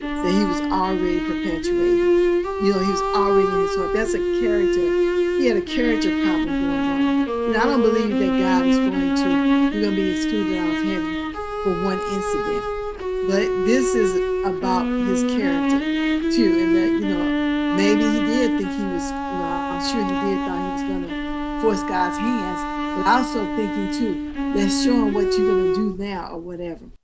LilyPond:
\new Staff \with { instrumentName = "viola" } { \time 4/4 \tempo 4 = 74 d'4 dis'4 f'4 g'4~ | g'4 f'2 dis'4 | cis'4 ais4 c'4 cis'4 | dis'2 gis'2 |
fis'2 b4 cis'8 dis'8 | e'4 d'2 cis'4~ | cis'2 d'2~ | d'2 cis'4 fis'4 | }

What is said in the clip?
that he was already perpetuating. You know, he was already in his heart. That's a character. He had a character problem going on. You know, I don't believe that God is going to, you're going to be excluded out of heaven for one incident. But this is about his character too. And that, you know, maybe he did think he was, well, I'm sure he did thought he was going to force God's hands, but also thinking too, let's what you're going to do now or whatever.